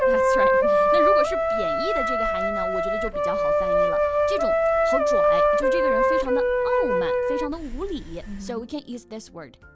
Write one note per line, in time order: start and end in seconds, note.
0.00 0.62 C5
0.62 1.23 D5
1.23 3.11 E5
3.13 4.38 D5
4.38 4.99 E5
4.99 5.61 D5
5.61 6.24 C5
6.26 7.51 B4